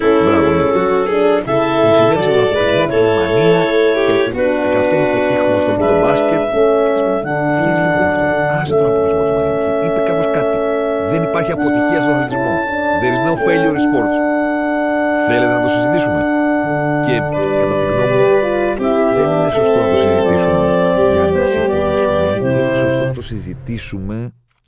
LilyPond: <<
  \new Staff \with { instrumentName = "clarinet" } { \time 4/4 \tempo 4 = 83 a'2 e''4 d''4 | cis''2 b'2 | e''2 fis''2 | e''1 |
fis''4 a''4. g''8 fis''4~ | fis''1 | d''2 e''2 | d''4. c''8 d''4 c''4 | }
  \new Staff \with { instrumentName = "violin" } { \time 4/4 e'4 fis'8 gis'8 a'4. b'8 | a'4. g'8 fis'2 | b'4 a'2.~ | a'1~ |
a'1~ | a'1 | b'2 g'4 a'4~ | a'4 g'2. | }
  \new Staff \with { instrumentName = "horn" } { \time 4/4 cis'4. d'8 e'4 fis'8 e'8~ | e'2 d'2~ | d'4 cis'4 d'2 | cis'1 |
d'4 e'8 d'8 e'8 cis'8 d'4~ | d'1~ | d'4 g'8 f'8 e'8 d'8 c'4~ | c'4. b16 a16 b4 e'4 | }
  \new Staff \with { instrumentName = "tuba" } { \time 4/4 a8 gis8 fis4 cis4 fis8 gis8 | a2 b2 | gis4 a4 d8 e8 fis8 d8 | a1 |
d'4 cis'4. a8 d'4~ | d'2. d4 | g2 c'8 b8 a8 g8 | f4 g2 c4 | }
>>